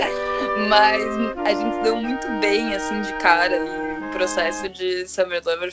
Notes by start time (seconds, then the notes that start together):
0.00 B3 G4 D5
0.66 C4 D#5
1.01 C5
1.33 D4 F4 A#4 F5
2.00 D#4 G5
3.34 D#3
3.99 G#3 C5 G#5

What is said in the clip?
Mas a gente deu muito bem, assim, de cara e o processo de Summer Lover